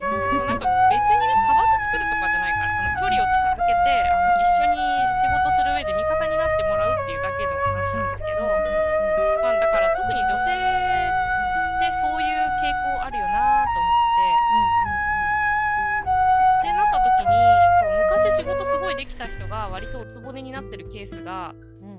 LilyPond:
\new Staff \with { instrumentName = "flute" } { \time 4/4 \tempo 4 = 101 cis''4 fis''8 gis''8 a''4 gis''4~ | gis''4 fis''4 f''2 | fis''4.~ fis''16 dis''2 cis''16~ | cis''4.~ cis''16 dis''2 e''16~ |
e''8. fis''2.~ fis''16~ | fis''2 gis''4 ais''4~ | ais''4 gis''2 fis''4 | gis''8 fis''8 f''4 dis''4 cis''4 | }